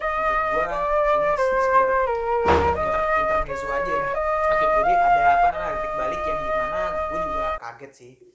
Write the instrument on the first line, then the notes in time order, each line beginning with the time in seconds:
flute
0.00 D#5
0.70 D5
1.37 C5
2.06 A#4
2.75 D#5
3.48 C#5
4.14 D#5
4.83 F5
5.52 D#5